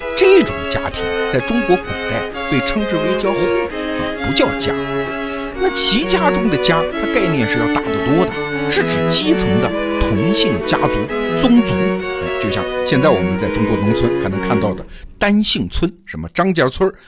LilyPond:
<<
  \new Staff \with { instrumentName = "violin" } { \time 4/4 \tempo 4 = 130 e''2 fis''4 gis''4 | fis''4 f''4 dis''4 cis''4 | dis''4 f''4 e''2 | fis''4 cis''4 d''4 e''4 |
fis''4 e''4 fis''4 e''4 | d''2 cis''4 b'4 | e''4 cis''4 fis''8 e''8 dis''4 | cis''4 b'2 ais'4 | }
  \new Staff \with { instrumentName = "violin" } { \time 4/4 b'4 cis''4 dis''4 cis''4 | dis''4 cis''4 c''4 ais'4 | gis'1 | fis'4 ais'4 b'4 a'4~ |
a'2. gis'4 | a'4 b'4 a'8. gis'16 fis'4 | gis'4 ais'4 cis''4. b'8~ | b'8 ais'4. gis'4 fis'4 | }
  \new Staff \with { instrumentName = "viola" } { \time 4/4 gis'2 a'4 gis'4~ | gis'2~ gis'8 fis'8 f'4 | dis'4 cis'2.~ | cis'4 fis'2 e'4 |
d'4 cis'4 d'8 cis'8 b4 | fis'4 e'2 dis'4 | b4 fis'2.~ | fis'8. e'16 dis'4 f'4 cis'4 | }
  \new Staff \with { instrumentName = "cello" } { \time 4/4 e'8 dis'8 cis'4 c'4 cis'4 | c'4 cis'4 gis4 ais4 | c'4 cis'4 cis4 cis'4 | ais4 fis4 b4 cis'4 |
d'4 a4 d4 e4 | fis4 gis4 a2 | gis8 e8 fis4 ais4 b4 | fis4 gis4 cis4 fis4 | }
>>